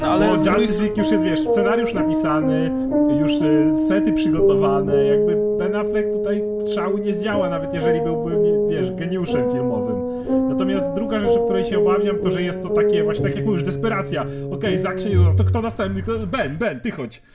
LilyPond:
\new Staff \with { instrumentName = "tuba" } { \time 4/4 \tempo 4 = 123 dis'4 gis4 dis'4 ais4 | dis'4 c'4 d'4 dis'4~ | dis'4 g4 gis2~ | gis2. cis'4 |
ais4 gis4 fis4 b4~ | b4 c'4 cis'4 ais4 | gis4 fis4 gis4 cis4~ | cis2 fis4 fis,4 | }